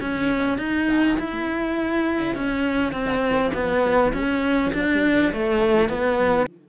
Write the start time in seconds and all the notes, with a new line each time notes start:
0.00 C#4
0.57 D#4
1.19 E4
2.35 C#4
2.92 C4
3.53 B3
4.13 C#4
4.73 D4
5.33 A3
5.89 B3